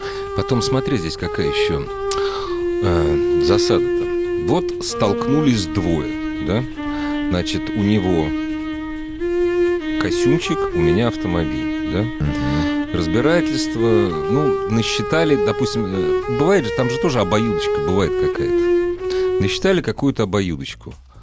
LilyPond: \new Staff \with { instrumentName = "viola" } { \time 4/4 \tempo 4 = 98 g'2 gis'4 g'4 | f'1 | ais4 dis'2 d'4 | dis'2. f'4 |
dis'8 f'8 g'8 f'8 dis'2 | d'4 dis'4. f'8 g'4 | gis'2 fis'8 gis'8 ais'4 | gis'4. fis'8 f'4 fis'4 | }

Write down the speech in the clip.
Потом смотри, здесь какая еще э, засада-то. Вот столкнулись двое, да? Значит, у него костюмчик, у меня автомобиль, да? Разбирательство, ну, насчитали, допустим, э, бывает же, там же тоже обоюдочка бывает какая-то. Насчитали какую-то обоюдочку.